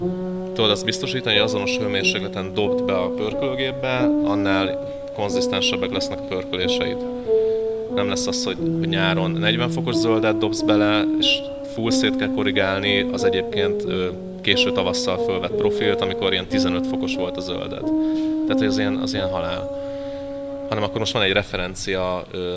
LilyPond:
\new Staff \with { instrumentName = "tuba" } { \time 4/4 \tempo 4 = 91 fis2 b4 fis4 | b4 cis'4 d'4 cis'4 | b4 cis'4 b4 a4 | b4 e2 e'4 |
dis'4 cis'4 c'4 cis'8 b8 | ais8 gis8 fis4 b4 ais8 gis8 | ais4 c'4 cis'4 dis'4 | c'4 cis'2. | }